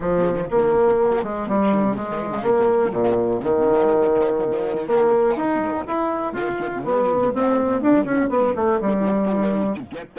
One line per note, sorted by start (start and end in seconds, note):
0.00 0.48 F3
0.50 1.23 A#3
1.23 1.47 G#3
1.47 1.96 G3
1.96 2.43 G#3
2.43 2.91 A#3
2.92 3.40 A#2
3.43 4.87 D#3
4.87 5.35 A#3
5.35 5.84 D#4
5.87 6.33 E4
6.33 6.82 F4
6.84 7.33 B3
7.33 7.81 C4
7.81 8.05 D4
8.05 8.29 C#4
8.29 8.53 B3
8.55 8.80 A3
8.80 9.76 G3